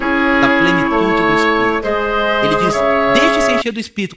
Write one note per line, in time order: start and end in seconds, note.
0.00 0.89 C#4
0.00 1.81 E4
0.00 0.90 G#4
0.00 1.80 C#5
0.90 1.81 A3
0.90 1.82 C#5
1.82 2.74 G#3
1.82 3.62 G#4
1.82 2.71 C5
1.82 2.73 D#5
2.71 3.62 C#3
2.71 3.62 C#5
2.71 3.62 E5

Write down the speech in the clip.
da plenitude do Espírito. Ele diz: deixe-se encher do Espírito.